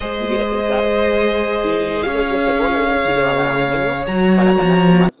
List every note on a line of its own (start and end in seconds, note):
0.00 2.04 G#3
0.00 4.07 G#4
0.00 2.04 C5
0.00 2.02 D#5
2.02 3.05 C#4
2.02 5.09 C#5
2.02 4.05 F5
3.05 4.07 C#3
4.07 4.58 F#3
4.07 5.08 F#4
4.07 5.08 A#5
4.61 5.09 F3